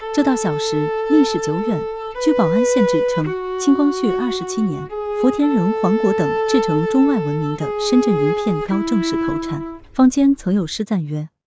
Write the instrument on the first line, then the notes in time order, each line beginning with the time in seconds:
violin
0.00 A4
2.15 B4
3.25 F#4
4.88 G#4
5.41 A4
7.59 G#4
8.70 E4